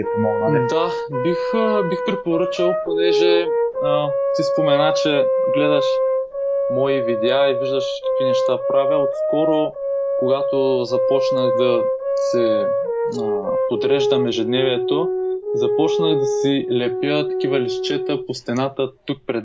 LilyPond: \new Staff \with { instrumentName = "horn" } { \time 4/4 \tempo 4 = 105 ais'2 b'2 | cis''8 dis''8 gis'4 ais'8 c''8 cis''4~ | cis''4 c''2 cis''4~ | cis''2 c''4 cis''4 |
dis''4 cis''2 c''4~ | c''4 cis''4. ais'8 gis'8 c''8 | gis'4 fis'2 gis'4~ | gis'4 fis'2. | }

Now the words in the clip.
е помогнали? Да, бих, бих препоръчал, понеже а, ти спомена, че гледаш мои видеа и виждаш какви неща правя. Отскоро, когато започнах да се а, подреждам ежедневието, започнах да си лепя такива лищета по стената тук пред